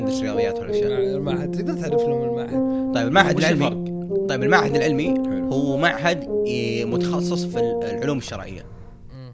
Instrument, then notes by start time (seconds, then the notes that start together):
tuba
0.00 C4
0.33 A#3
0.66 G#3
0.93 G3
1.27 F3
1.86 A#3
2.51 C4
3.16 F3
4.09 G3
4.37 G#3
4.70 A#3
5.04 C4
5.66 C#4
6.27 G#3
6.89 F3
7.53 A#3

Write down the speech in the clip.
ندرس رياضيات ولا اشياء مع- المعهد تقدر تعرف لهم المعهد طيب المعهد وش العلمي الفرق؟ طيب المعهد العلمي حلو. هو معهد إيه، متخصص في ال- العلوم الشرعية